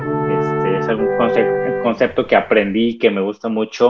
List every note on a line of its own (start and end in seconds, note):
0.00 0.96 D3
0.00 0.96 A3
0.00 0.97 F#4
0.00 0.95 A4
0.96 1.93 G3
0.96 1.91 B3
0.96 1.92 G4
0.96 1.93 G4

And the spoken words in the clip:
Este, es algún concepto que aprendí que me gusta mucho.